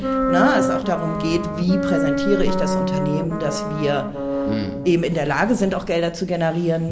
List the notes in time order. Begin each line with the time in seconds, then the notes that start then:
0.00 C4
0.82 G#3
1.67 C#4
2.44 F#3
3.29 G#3
4.11 C#3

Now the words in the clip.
na, es auch darum geht, wie präsentiere ich das Unternehmen, dass wir mhm. eben in der Lage sind, auch Gelder zu generieren.